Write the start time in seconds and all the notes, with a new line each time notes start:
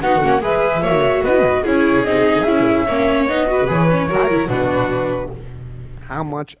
0.00 B3 D#4 F#4 F#5
0.22 A#3 C#4
0.40 G#3 G#4 B4 E5
0.81 A#3 F#4 C#5
1.23 B3 B4 D#5
1.62 C#4 E4 G#4 C#5
2.04 C4 D#4 D#5
2.43 C#4 E4 E5
2.85 A#3 C#4 C#5
3.27 B3 D#4 D#5
3.46 F#4 B4
3.67 E3 G#4 C#5
3.90 C#4
4.08 F#3 F#4 A#4
4.30 E4
4.48 B2 D4 F#4 B4